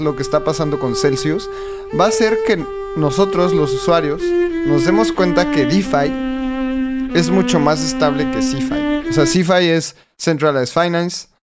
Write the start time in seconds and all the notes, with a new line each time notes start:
0.02 G4
1.90 A4
2.59 G4
4.19 F4
4.50 E4
5.17 D4
5.82 C4
7.09 B3
7.74 C4
8.70 D4
9.04 E4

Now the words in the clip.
lo que está pasando con Celsius, va a hacer que nosotros, los usuarios, nos demos cuenta que DeFi es mucho más estable que CeFi. O sea, CeFi es Centralized Finance.